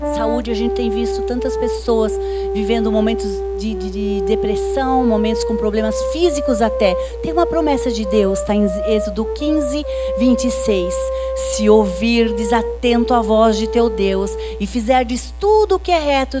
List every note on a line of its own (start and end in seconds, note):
0.00 0.45 D4
0.46 1.35 G4
1.35 1.81 A4
1.85 3.68 G4
3.68 3.91 F#4
3.91 4.82 G4
4.82 5.74 A#4
5.74 6.20 C5
6.21 6.63 D5
6.63 7.09 C5
7.10 8.02 A#4
8.02 8.24 C5
8.24 8.46 D5
8.46 9.15 D#5
9.16 9.39 A4
9.39 9.82 D5
9.82 12.11 C5
12.11 12.80 A#4
12.82 14.65 A4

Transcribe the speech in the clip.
Saúde, a gente tem visto tantas pessoas vivendo momentos de, de, de, depressão, momentos com problemas físicos até. Tem uma promessa de Deus, está em Êxodo 15, 26. Se ouvirdes atento à voz de teu Deus e fizerdes tudo o que é reto